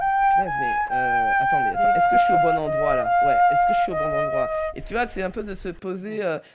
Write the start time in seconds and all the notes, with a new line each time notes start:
0.00 G5
0.45 G#5
0.89 G5
1.73 F5
2.63 D#5
3.03 F5
3.89 D#5